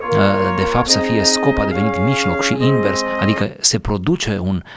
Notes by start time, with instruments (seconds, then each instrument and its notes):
0.00 tuba A#3, trombone F4, horn A#4, trumpet C#5
0.86 tuba C4, trombone D#4, horn G#4, trumpet D#5
1.70 trombone C#4, tuba C#4, trumpet F5
2.58 tuba G#3, trombone C4, trumpet D#5